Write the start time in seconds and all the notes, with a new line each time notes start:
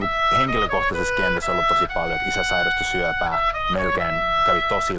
0.00 E5
0.47 D#5
0.69 C#5
0.93 B4
1.41 E5
1.88 F#5
3.31 E5
3.53 D#5
3.77 C#5
3.99 E5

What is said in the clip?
kuin henkilökohtaisessa kentässä ollut tosi paljon, että isä sairastui syöpää, melkein kävi tosi